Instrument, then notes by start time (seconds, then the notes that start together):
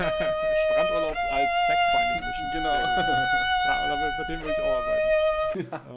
violin
0.00 D#5
1.14 F5
2.21 F#5
4.45 D#5